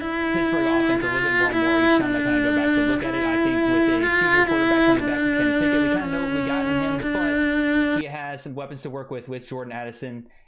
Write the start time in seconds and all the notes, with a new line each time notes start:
0.00 E4
1.01 F4
1.52 E4
2.00 D4
3.01 E4
4.01 F4
4.47 E4
5.00 D4
5.99 C#4
7.01 D4